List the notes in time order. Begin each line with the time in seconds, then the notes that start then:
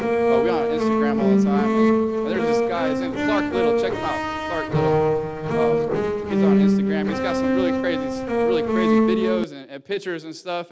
0.00 A#3
0.79 A3
1.18 G3
1.57 A3
2.38 A#3
2.73 C4
3.15 D4
3.51 A#3
3.92 D#4
4.73 D#3
5.49 A#3
5.94 G#3
6.29 G3
7.10 C4
8.28 A#3
8.67 A3